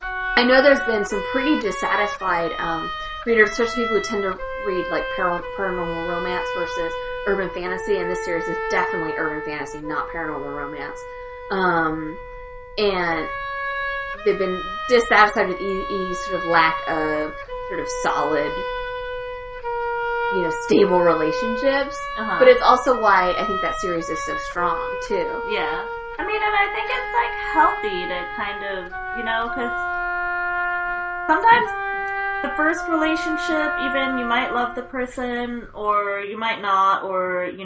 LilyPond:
\new Staff \with { instrumentName = "oboe" } { \time 4/4 \tempo 4 = 55 fis'4 b'8 cis''8 dis''4 e''4 | c''4 b'2 a'4~ | a'4 b'2. | cis''4 dis''4 cis''2 |
b'2 ais'4 b'4 | cis''4 dis''4 cis''8 b'8 ais'4 | gis'2~ gis'8 fis'8 f'4~ | f'4 g'4 f'2 | }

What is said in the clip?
I know there's been some pretty dissatisfied um, readers, especially people who tend to read like paranormal romance versus urban fantasy. And this series is definitely urban fantasy, not paranormal romance. Um, and they've been dissatisfied with E- sort of lack of sort of solid, you know, stable relationships. Uh-huh. But it's also why I think that series is so strong too. Yeah. I mean, and I think it's like healthy to kind of, you know, because sometimes the first relationship, even you might love the person or you might not, or, you